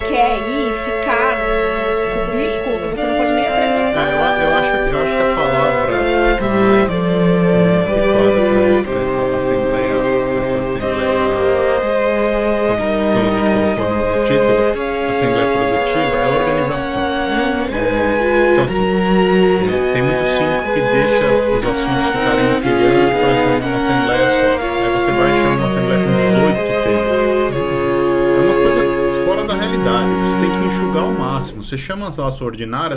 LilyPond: <<
  \new Staff \with { instrumentName = "violin" } { \time 4/4 \tempo 4 = 61 e''2. f''4 | g''4 e''4 f''8 e''8 d''4~ | d''4 c''2 dis''4~ | dis''2. f''4~ |
f''4 fis''4 gis''4 ais''4 | gis''2 fis''4 f''4 | fis''4 f''4 dis''2 | cis''2 ais'2 | }
  \new Staff \with { instrumentName = "violin" } { \time 4/4 cis''2. d''4~ | d''4 c''2. | b'4 g'2 c''4~ | c''4 ais'4 c''4 cis''4~ |
cis''2 b'4 ais'4 | dis''4 b'4 ais'4 gis'4 | ais'8 c''8 cis''4. c''16 ais'16 c''4 | gis'2 fis'2 | }
  \new Staff \with { instrumentName = "viola" } { \time 4/4 a'1 | g'2 f'8 g'8 a'4 | g'8 f'8 dis'2 g'4 | gis'4 dis'4 gis'2~ |
gis'4 cis'4 dis'8 f'8 fis'4~ | fis'4 gis'4 cis'8 dis'8 f'8 dis'8 | cis'8 dis'8 f'4 ais'4 gis'8 fis'8 | f'2 cis'2 | }
  \new Staff \with { instrumentName = "cello" } { \time 4/4 a2. d'8 c'8 | b4 c'8 b8 a8 g8 f4 | g4 c2 c'8 ais8 | gis4 g4 gis4 cis'4 |
b4 ais4 gis4 fis4 | b4 gis4 ais8 c'8 cis'8 b8 | ais4. gis8 fis4 gis4 | cis2 fis2 | }
>>